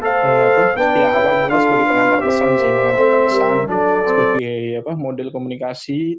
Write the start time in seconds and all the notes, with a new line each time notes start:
0.00 A3 A4 C5 F5
0.75 B3 D4 B4 G5
1.12 C#4 E4
1.48 D4 F4 A4 F5
1.85 B4
2.20 C4 G4 C5 E5
2.59 A#3
2.96 A3 C4
3.30 G3 A#4
3.66 F#3 D4 A4 D5
4.05 C4